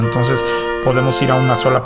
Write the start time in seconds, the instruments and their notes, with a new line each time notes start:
0.00 bassoon A#3, clarinet F4, oboe A#4, flute D5
0.90 bassoon A3, oboe C5, flute F5